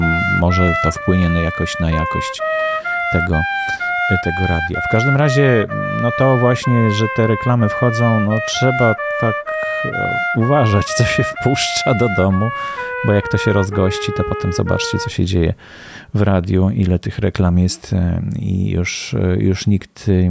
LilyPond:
\new Staff \with { instrumentName = "trumpet" } { \time 4/4 \tempo 4 = 127 f''4 e''4 d''2 | c''4 dis''4 f''4 g''4 | f''4 g''4 f''4 dis''4 | d''2 c''2 |
d''4. dis''8 f''4 d''4 | dis''4 f''4 cis''4 dis''4 | f''2 cis''4 b'4 | ais'4 gis'2 ais'4 | }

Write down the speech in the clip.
może to wpłynie na jakoś na jakość tego, tego radia. W każdym razie, no to właśnie, że te reklamy wchodzą, no trzeba tak e, uważać, co się wpuszcza do domu, bo jak to się rozgości, to potem zobaczcie, co się dzieje w radiu, ile tych reklam jest e, i już, e, już nikt